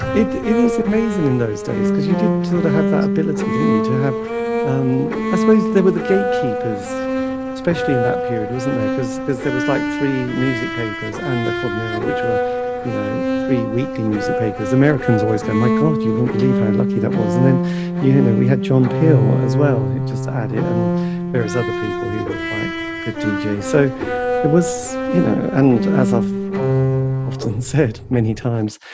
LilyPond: \new Staff \with { instrumentName = "double bass" } { \time 4/4 \tempo 4 = 70 c'8 ais8 gis4 g8 f8 g4 | a4 ais4 a4 b4 | c'4 b4 c'4 d'4 | e'4 f'4 b4 c'4~ |
c'8 b8 c'8 b8 a4 g4 | f4 g4 c2 | f4 f'4 e'4 d'8 c'8 | b4 c'4 g4 c4 | }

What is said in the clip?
it it is amazing in those days because you did sort of have that ability, didn't you, to have um, I suppose there were the gatekeepers, especially in that period, wasn't there? Because because there was like three music papers and Record Mirror, which were you know three weekly music papers. Americans always go, "My God, you wouldn't believe how lucky that was." And then you know we had John Peel as well, just to add it, and various other people who were quite good DJs. So there was you know, and as I've often said many times,